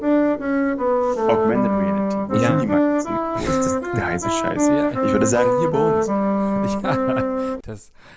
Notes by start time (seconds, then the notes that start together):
0.00 D4
0.39 C#4
0.77 B3
1.15 A3
1.52 G3
2.28 C4
2.67 D4
3.04 E4
3.45 C4
3.81 F4
4.21 E4
4.54 D4
4.93 C4
5.34 B3
5.71 A3
6.06 G3
6.82 C4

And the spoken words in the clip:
Augmented Reality. Wo Ja. sind die Magazine? Wo ist das, der heiße Scheiß? Ja. Ich würde sagen, hier bei uns. Ja, das